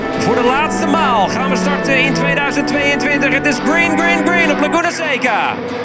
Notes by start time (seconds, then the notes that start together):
0.00 A3 C4 E4 A4
0.60 G3 B3
1.19 F#3 A3 D4
1.80 E3 E4
2.39 D3 D4 F#4
3.59 G3 G4 B4
4.19 F#4